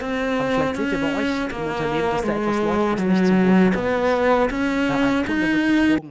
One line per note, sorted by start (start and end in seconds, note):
0.00 0.74 C4
0.74 1.49 C#4
1.50 2.23 A#3
2.23 2.97 G#3
2.97 3.72 F#3
3.74 4.49 B3
4.50 5.25 C#4
5.26 5.98 D#4